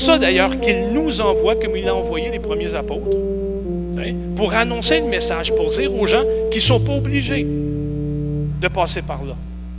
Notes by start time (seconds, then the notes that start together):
0.00 C4
0.58 A#3
1.21 A3
1.82 A#3
2.42 G#3
3.04 G3
3.63 F3
4.85 A#3
5.47 A3
5.76 G3
6.03 A3
6.65 A2
7.26 D3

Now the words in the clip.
ça d'ailleurs qu'il nous envoie, comme il a envoyé les premiers apôtres, hein, pour annoncer le message, pour dire aux gens qu'ils ne sont pas obligés de passer par là.